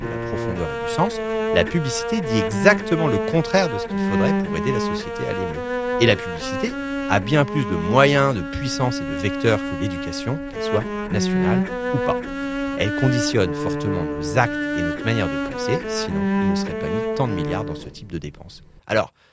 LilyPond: \new Staff \with { instrumentName = "cello" } { \time 4/4 \tempo 4 = 108 ais,4 ais4 a4 ais4 | a8 g8 a4 ais4 g4 | gis4 ais4 b4 ais8 c'8 | cis'4 gis2 cis'4~ |
cis'2. a8 gis8 | fis4 b4 cis'4 d'4 | d2 d'4 cis'4 | b8 a8 g4 a4 d4 | }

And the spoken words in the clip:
de la profondeur et du sens, la publicité dit exactement le contraire de ce qu'il faudrait pour aider la société à aller mieux. Et la publicité a bien plus de moyens, de puissance et de vecteurs que l'éducation, qu'elle soit nationale ou pas. Elle conditionne fortement nos actes et notre manière de penser, sinon il ne serait pas mis tant de milliards dans ce type de dépenses. Alors,